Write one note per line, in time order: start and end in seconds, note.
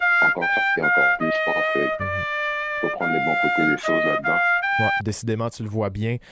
0.00 0.38 F5
0.41 0.81 G5
0.82 1.19 F5
1.19 1.99 D#5
1.99 2.99 D5
3.00 3.80 F5
3.83 4.23 D#5
4.23 4.62 F5
4.62 5.01 G5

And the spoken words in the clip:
encore travailler encore plus fort. Fait mm -hmm. faut prendre les bons côtés des choses là-dedans. Décidément, tu le vois bien.